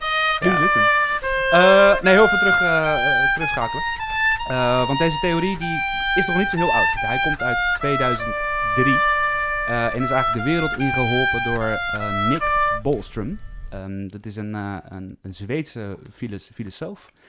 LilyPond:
\new Staff \with { instrumentName = "oboe" } { \time 4/4 \tempo 4 = 150 dis''4 d''2 c''4~ | c''4 f''2 g''4~ | g''8 gis''8 ais''4 a''4 ais''4~ | ais''2 g''2~ |
g''8 a''4 g''4 f''4 e''8~ | e''8 d''2.~ d''8~ | d''4 e''4 f''4 g''4~ | g''4 f''4 e''4 d''4 | }